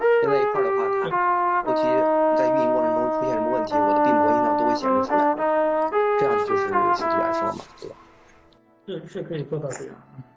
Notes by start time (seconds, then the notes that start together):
0.00 A#4
0.27 G#4
0.54 G4
1.10 F4
1.65 D#4
3.70 D4
4.80 C4
5.09 D4
5.37 D#4
5.91 G#4
6.47 G4
6.72 F4
7.00 E4